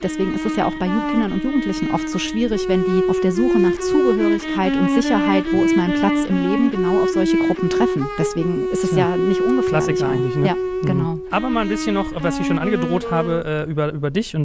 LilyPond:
\new Staff \with { instrumentName = "viola" } { \time 4/4 \tempo 4 = 143 dis'2 d'4 dis'4~ | dis'2 fis'2 | f'4 fis'4 e'8 dis'8 cis'4 | d'4 e'4 d'4 cis'4 |
fis'4 e'4 fis'4 gis'4 | fis'1~ | fis'2. dis'4~ | dis'4 cis'4 b4 ais4 | }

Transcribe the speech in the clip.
Deswegen ist es ja auch bei Kindern und Jugendlichen oft so schwierig, wenn die auf der Suche nach Zugehörigkeit und Sicherheit, wo ist mein Platz im Leben, genau auf solche Gruppen treffen. Deswegen ist es ja, ja nicht ungefährlich. Klassiker eigentlich, ne? Ja, genau. Mhm. Aber mal ein bisschen noch, was ich schon angedroht habe, äh, über, über dich und